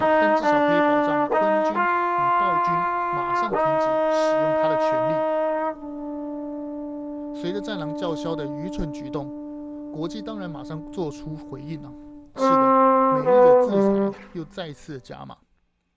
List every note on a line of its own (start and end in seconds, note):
0.00 0.42 D#4
0.42 1.30 D4
1.32 1.75 D#4
1.75 3.51 F4
3.54 5.74 D#4
5.74 12.36 D4
12.36 13.23 C4
13.23 13.67 B3
13.67 14.11 G3